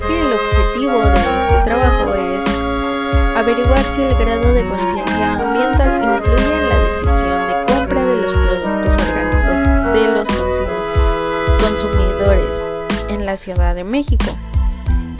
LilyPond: <<
  \new Staff \with { instrumentName = "flute" } { \time 4/4 \tempo 4 = 145 dis''2 f''4 g''4 | gis''4 f''2.~ | f''2. ais''4 | gis''4 fis''4 f''4 dis''4~ |
dis''4 f''2 cis''4~ | cis''8. dis''4 b'4 e''4~ e''16~ | e''8. dis''4 e''2~ e''16~ | e''1 | }
  \new Staff \with { instrumentName = "oboe" } { \time 4/4 c''2 cis''2 | dis''4 cis''2.~ | cis''1 | c''4 ais'4 gis'8 ais'8 c''4~ |
c''4 cis''4. b'8 ais'4~ | ais'4.~ ais'16 gis'2 fis'16~ | fis'8. b'2.~ b'16~ | b'1 | }
  \new Staff \with { instrumentName = "clarinet" } { \time 4/4 gis'2. ais'4 | gis'1~ | gis'2. fis'8 f'8 | dis'4 cis'8 dis'8 f'8 g'8 gis'4~ |
gis'2. fis'4~ | fis'8. dis'2 cis'4~ cis'16~ | cis'8. fis'4 gis'2~ gis'16~ | gis'1 | }
  \new Staff \with { instrumentName = "bassoon" } { \time 4/4 gis2 cis'4 c'8 ais8 | c'4 cis'2.~ | cis'2 cis4 fis4 | gis4 ais8 c'8 cis'4 gis4~ |
gis4 cis'4 cis4 fis4~ | fis8. g4 gis4 cis'4 ais16~ | ais8. b4 e2~ e16~ | e1 | }
>>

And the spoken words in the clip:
que el objetivo de este trabajo es averiguar si el grado de conciencia ambiental influye en la decisión de compra de los productos orgánicos de los consumidores en la Ciudad de México,